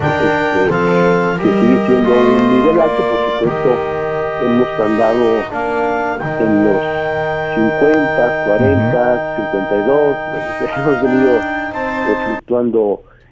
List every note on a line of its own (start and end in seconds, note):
0.00 0.68 D#3
0.00 0.68 D4
0.00 0.67 A#4
0.00 0.71 G5
0.67 1.38 F3
0.67 1.37 C4
0.67 1.36 A4
0.67 1.40 F5
1.36 2.05 G3
1.36 2.04 G4
1.36 2.05 A#4
1.36 2.77 D#5
2.04 2.74 A3
2.04 3.42 F4
2.04 2.75 C5
2.75 3.44 A#3
2.75 11.72 A#4
2.75 3.46 D5
3.44 4.82 D#3
3.44 5.49 G4
3.44 5.52 D#5
4.82 5.51 D#4
5.49 6.22 A#3
5.49 6.18 D4
5.49 6.18 F5
6.18 10.36 D#3
6.18 12.39 D#4
6.18 10.67 G5
10.36 11.04 D#4
10.70 11.03 F5
11.03 11.71 D4
11.03 11.72 G5
11.71 12.39 C4
11.71 12.39 C5
11.71 12.39 A5